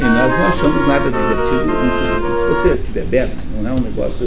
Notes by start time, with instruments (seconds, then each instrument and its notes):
0.00 clarinet D#4, bassoon D#4, oboe F#4, flute A#4
0.27 oboe G#4, flute C5
0.54 bassoon C#4, clarinet F4, oboe A#4, flute C#5
1.10 bassoon C4, clarinet F#4, oboe A4, flute D#5
1.36 bassoon A#3, oboe A#4
1.64 bassoon A3, clarinet F4, oboe C5
2.20 bassoon A#3, oboe A#4, flute C#5